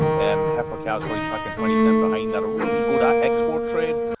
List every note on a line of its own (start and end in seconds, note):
0.00 1.03 D#3
1.06 1.57 D#4
1.57 2.60 A3
2.63 4.15 A#3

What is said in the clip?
Um, heifer cows probably tracking 20 cent behind that. A really good export trade.